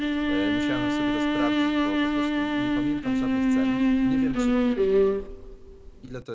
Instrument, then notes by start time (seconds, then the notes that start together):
viola
0.00 D4
3.03 C4
4.35 B3
4.77 G3